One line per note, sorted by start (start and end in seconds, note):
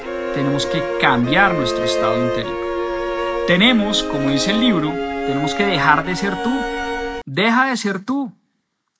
0.00 0.60 C4
0.00 1.24 F4
0.00 1.21 A#4
0.00 1.23 C#5
0.65 1.21 A#3
1.21 2.41 A3
1.21 3.62 F4
1.21 2.43 C5
1.21 2.42 D#5
2.42 3.63 A#3
2.42 3.63 A#4
2.42 3.62 C#5
3.62 4.83 C4
3.62 4.82 D#4
3.62 6.03 G#4
3.62 4.82 D#5
4.83 6.03 C#4
4.83 7.21 C#4
4.83 6.04 F5
6.03 7.21 A#3
6.03 7.21 A#4
6.03 7.21 F#5